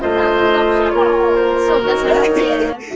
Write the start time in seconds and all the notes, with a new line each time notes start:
0.00 A3 F4 C5 D#5
0.91 A#3 A#4 C#5
1.35 C5
1.80 D#3 F#4 C#5
2.27 D#4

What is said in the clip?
当然就是荣轩喽。是我们的陈荣姐，